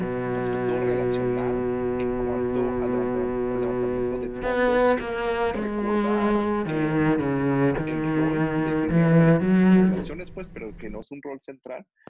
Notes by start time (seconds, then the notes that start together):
0.00 B2
4.42 B3
4.99 A#3
5.54 G#3
6.65 D#3
7.19 C#3
7.77 D#3
8.89 E3
9.40 F#3